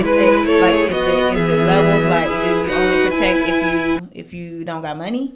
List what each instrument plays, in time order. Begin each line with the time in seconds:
0.00 cello G#3, viola E4, violin B4
0.44 cello A3, violin A4 C#5
0.69 violin G#4
0.90 viola B3, cello B3, violin F#4 D#5
1.34 cello E3, violin G#4 E5
2.22 cello E4, viola G#4, violin B4
2.67 cello D#4, viola F#4, violin F#5
3.10 cello E4, viola E4, violin G#5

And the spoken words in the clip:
it's it, like is it is it levels? Like, do you only protect if you if you don't got money?